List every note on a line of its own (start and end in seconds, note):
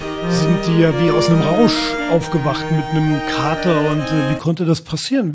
0.00 0.22 D#3
0.00 0.87 G4
0.00 3.07 A#4
0.00 0.86 D#5
0.22 0.44 F3
0.44 0.65 G3
0.65 0.87 G#3
0.88 1.07 A#3
0.88 1.33 F4
0.88 1.34 D5
1.07 1.29 G#3
1.31 1.53 G3
1.31 1.98 D#4
1.31 1.72 D#5
1.55 1.77 D#3
1.72 2.20 A#3
1.72 2.16 F5
1.98 2.20 D4
2.20 3.08 D#3
2.20 3.09 D#4
2.20 3.97 G5
3.07 3.52 D#4
3.07 3.97 A#4
3.07 4.39 D#5
3.55 3.97 D4
3.97 4.39 C4
3.97 4.39 D#4
3.97 4.39 G#5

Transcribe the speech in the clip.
sind die ja wie aus einem Rausch aufgewacht mit einem Kater. Und äh, wie konnte das passieren?